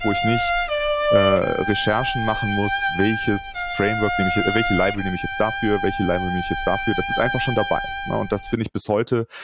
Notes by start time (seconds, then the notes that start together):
0.00 F5
0.68 D5
1.41 G5
3.54 F5
4.97 G5